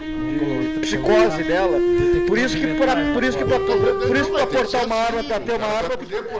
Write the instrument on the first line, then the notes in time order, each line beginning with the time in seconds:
viola
0.00 D#4
1.05 F4
1.30 D#4
1.59 F4
2.43 D#4
2.93 D4
3.19 G4